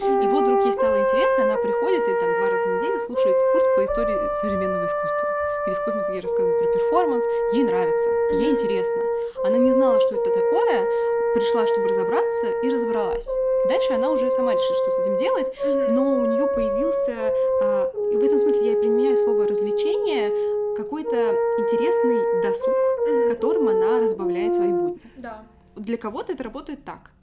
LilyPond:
\new Staff \with { instrumentName = "horn" } { \time 4/4 \tempo 4 = 77 g'4 c''4 ais'2 | c''4 d''2. | ais'1 | c''4 ais'2.~ |
ais'4 c''2. | cis''2 c''4 gis'4~ | gis'2. ais'4~ | ais'4 c''8 ais'8 a'4 f'4 | }